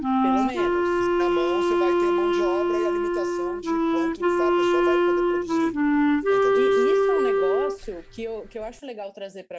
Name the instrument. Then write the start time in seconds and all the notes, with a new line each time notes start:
clarinet
0.00 C4
0.53 F4
3.63 E4
4.19 F4
5.45 E4
5.72 D4
6.22 G4